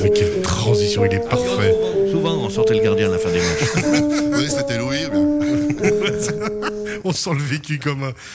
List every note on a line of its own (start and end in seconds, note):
0.00 0.32 G#3
0.33 0.64 F#3
0.64 0.96 G#3
0.97 1.29 A#3
1.31 1.61 B3
1.61 1.92 A3
1.92 2.54 G3
2.54 3.82 A3
3.82 4.46 D4
4.48 5.10 C#4
5.10 5.74 D4
5.78 7.02 G#3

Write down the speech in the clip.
Mais quelle transition, il est parfait. Souvent, souvent, on sortait le gardien à la fin des matchs. oui, c'était Louis, bien. on sent le vécu comme un...